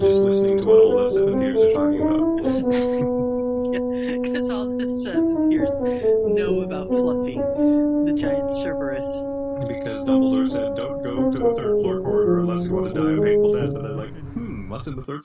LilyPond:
\new Staff \with { instrumentName = "tuba" } { \time 4/4 \tempo 4 = 137 g4. a8 b8 g8 c'8 a8 | d'8 dis'8 e'8 c'8 b2~ | b2.~ b8. e'16~ | e'16 dis'8 cis'8 b8 a8 gis8 fis4 b16~ |
b8. cis'8 d'4. cis'4~ cis'16~ | cis'2. c'4 | cis'4. c'8 ais8 gis8 fis8 gis8 | f4 fis8 dis8 gis4 cis4 | }